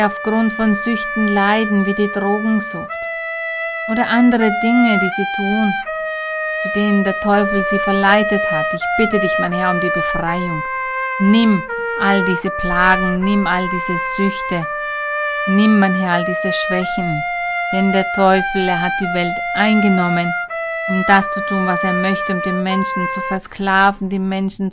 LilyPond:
\new Staff \with { instrumentName = "trumpet" } { \time 4/4 \tempo 4 = 82 d''1 | e''2 f''4 g''4 | dis''2 d''4 dis''4 | f''8 dis''8 d''4 c''2 |
ais'4 d''4 c''2 | d''2 dis''4 f''4~ | f''4 g''4 f''2 | e''4 d''2 c''4 | }